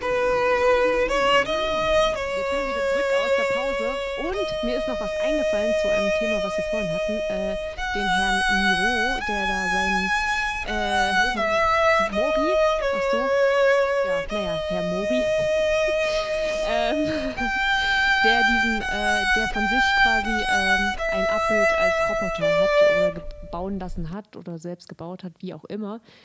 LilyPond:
\new Staff \with { instrumentName = "violin" } { \time 4/4 \tempo 4 = 83 b'4. cis''8 dis''4 cis''4~ | cis''2 dis''2~ | dis''2~ dis''8. fis''4~ fis''16~ | fis''8. gis''2 fis''4 e''16~ |
e''8. dis''4 cis''2 dis''16~ | dis''1 | g''2 fis''4 g''4 | fis''4 e''2 d''4 | }